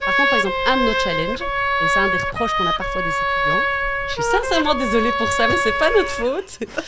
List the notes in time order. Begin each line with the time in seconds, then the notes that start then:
0.00 C#5
0.44 C5
1.39 C#5
2.35 D#5
2.80 C#5
4.16 A#4
4.42 C5
4.64 C#5